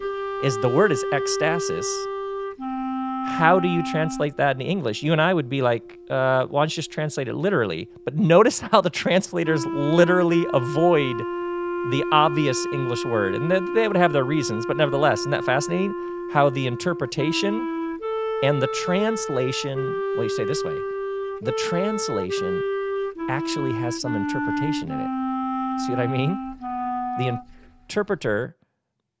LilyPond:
\new Staff \with { instrumentName = "clarinet" } { \time 4/4 \tempo 4 = 70 g'2. c'4~ | c'4 f'2.~ | f'2. e'4 | f'1~ |
f'1 | e'4 a'2 g'4~ | g'4 a'4 g'4 e'4 | d'4 c'2 b4 | }